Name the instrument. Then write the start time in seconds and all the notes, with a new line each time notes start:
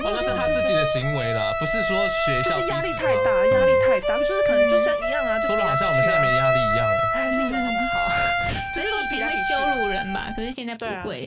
violin
0.00 D#5
1.01 E5
3.01 C5
4.02 D5
5.01 E5
7.51 F5
8.53 G5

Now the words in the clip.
哦，那是他自己的行为啦，不是说学校。就是压力太大，压力太大，就是可能就像一样啊，说的好像我们现在没压力一样，哎，还是有好不好？就是以前会羞辱人吧，可是现在不会。